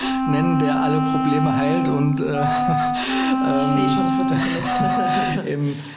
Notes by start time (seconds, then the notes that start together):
0.00 C4
2.30 B3
3.05 C4
4.61 B3